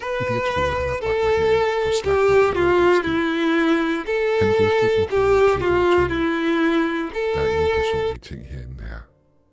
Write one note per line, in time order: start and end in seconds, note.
0.00 1.00 B4
1.00 2.02 A4
2.04 2.54 G4
2.54 3.03 F4
3.03 4.04 E4
4.06 5.08 A4
5.10 5.60 G4
5.60 6.09 F4
6.09 7.10 E4
7.13 8.15 A4